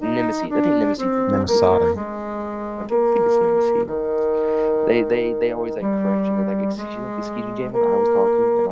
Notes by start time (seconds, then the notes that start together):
0.00 D#4
0.49 D4
0.97 C4
1.47 A#3
1.94 G#3
2.89 A#3
3.87 D#3
5.80 G3
6.76 G#3
7.72 A#3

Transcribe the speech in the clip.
nemesis. I think nemesis is. Nemesis. I think I think it's nemesis. They they they always like correct each other. Like ex- she's like, "Excuse me, Jamin, I was talking," and I